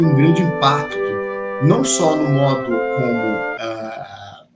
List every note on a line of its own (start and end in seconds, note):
0.00 0.90 B3
0.00 0.89 D4
0.00 0.43 G4
0.00 1.80 D5
0.43 0.88 A4
0.89 1.79 G3
0.89 2.68 G4
0.89 1.79 B4
1.79 2.68 C4
1.79 3.57 C5
1.79 2.70 E5
2.68 3.57 A3
2.68 3.12 C4
2.68 3.57 F5
3.13 3.57 D4